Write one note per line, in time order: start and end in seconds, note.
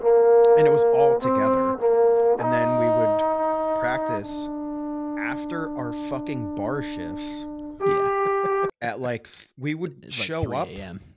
0.00 1.20 A#3
1.20 1.78 C4
1.78 2.38 A#3
2.41 4.21 D#4
4.21 7.80 D4
7.80 8.70 G4